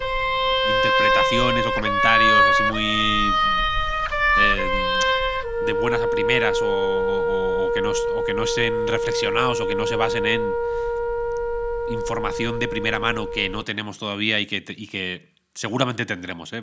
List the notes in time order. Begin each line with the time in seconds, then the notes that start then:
0.00 C5
1.83 C#5
2.72 D#5
4.10 D5
4.57 C5
5.44 A#4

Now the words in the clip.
interpretaciones o comentarios así muy. Eh, de buenas a primeras o, que no, o que no estén reflexionados o que no se basen en información de primera mano que no tenemos todavía y que, y que seguramente tendremos, ¿eh?